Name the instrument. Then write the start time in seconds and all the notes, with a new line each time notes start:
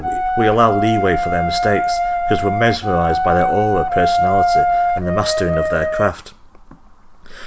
flute
0.00 F#5
0.57 F5
2.79 F#5
3.88 F5
5.00 D#5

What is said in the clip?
We, we allow leeway for their mistakes because we're mesmerised by their aura, personality, and the mastering of their craft.